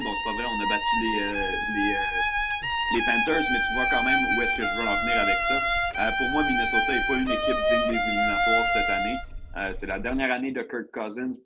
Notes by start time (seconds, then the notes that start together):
0.00 A#5
1.33 G#5
2.62 A#5
2.98 G#5
3.28 G5
4.61 F5
5.93 G5
7.26 D#5
7.92 F5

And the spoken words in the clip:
Bon, c'est pas vrai, on a battu les, euh, les, euh, les, Panthers, mais tu vois quand même où est-ce que je veux en venir avec ça. Euh, pour moi, Minnesota n'est pas une équipe digne des éliminatoires cette année. c'est la dernière année de Kirk Cousins.